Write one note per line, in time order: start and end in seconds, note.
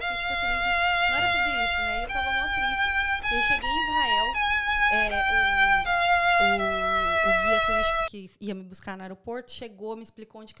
0.00 2.06 F5
2.08 3.21 G5
3.22 3.60 G#5
3.61 4.34 A#5
4.34 5.09 G#5
5.10 5.85 G5
5.85 6.59 F5
6.59 8.08 E5